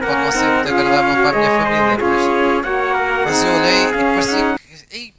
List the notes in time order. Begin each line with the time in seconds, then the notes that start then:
0.00 A#3 C#4 A#4 F#5
0.33 C4 D#4
0.65 C#4 F4 G#4 F5
1.00 C#5
1.13 F#4
1.31 G#3 G#4 D#5
1.64 C5
1.96 C#4 F4 G#4 C#5
2.62 A#3 F#4 C#5 F#5
2.93 A#4
3.25 C4 D#4 G#4
3.91 C#4 F5
4.26 D#4 F#5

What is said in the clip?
pode não ser muito agradável para a minha família, mas, mas eu olhei e parecia que.